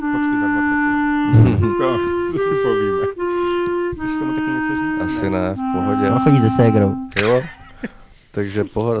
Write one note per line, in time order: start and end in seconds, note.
0.00 1.58 D4
1.58 2.34 F4
2.34 3.13 G4
3.16 3.95 F4
3.95 5.53 D#4
5.53 7.11 C4